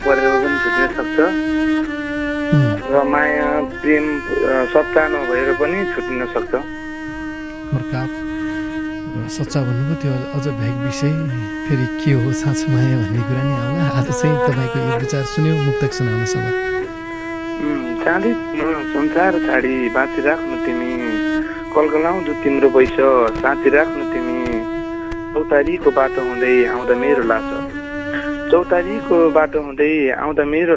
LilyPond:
\new Staff \with { instrumentName = "cello" } { \time 4/4 \tempo 4 = 65 g'8 f'8 dis'4 d'4 c'4 | f'2. dis'4~ | dis'2~ dis'16 cis'4.~ cis'16~ | cis'16 dis'2 cis'4 b8 ais16~ |
ais16 gis'4 fis'4 e'4.~ e'16~ | e'16 dis'4 e'4. dis'8 e'8.~ | e'1 | fis'4 b8 cis'8 d'4 cis'4 | }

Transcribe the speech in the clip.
परेर पनि छुट्टिन सक्छ। र माया प्रेम सत्ता नभएर पनि छुट्टिन सक्छ। गोर्खाप सच्चा भन्नुभयो त्यो अझ भ्याग विषय फेरि के हो साँचो माया भन्ने कुरा नि आउला। आज चाहिँ तपाईँको यो विचार सुन्यो मुक्तक सुनाउन उम्, चाँदी संसार छाडी बाँचिराख्नु तिमी कलकलाउँदो तिम्रो बैस साँचिराख्नु तिमी। चौतारीको बाटो हुँदै आउँदा मेरो लास। चौतारीको बाटो हुँदै आउँदा मेरो